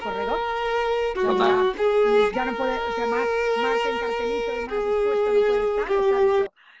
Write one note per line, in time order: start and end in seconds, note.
0.00 1.15 A#4
1.15 1.74 F#4
1.77 2.33 G#4
2.33 4.68 A#4
4.68 5.86 G#4
5.87 6.46 G4